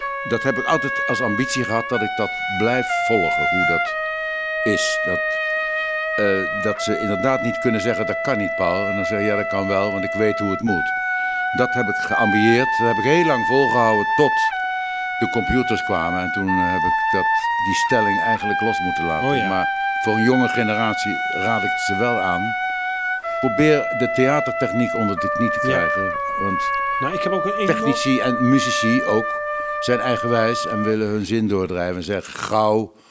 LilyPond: \new Staff \with { instrumentName = "trumpet" } { \time 4/4 \tempo 4 = 62 cis''2 fis''4 f''4 | dis''2. e''4~ | e''2. fis''4~ | fis''8 g''8 a''2 fis''4~ |
fis''4 a''4 ais''8 a''8 g''4~ | g''4 fis''2. | e''2 d''4 cis''4 | d''1 | }